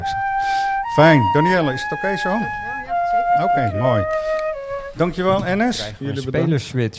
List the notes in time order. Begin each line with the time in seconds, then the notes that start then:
0.00 G5
0.83 A#5
1.60 G#5
2.87 F5
3.70 D#5
4.53 C#5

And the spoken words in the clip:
is dat. Fijn. Danielle, is het oké zo? Oké, Dankjewel, ja, zeker. Dankjewel. mooi. Dankjewel, we Jullie spelerswitch.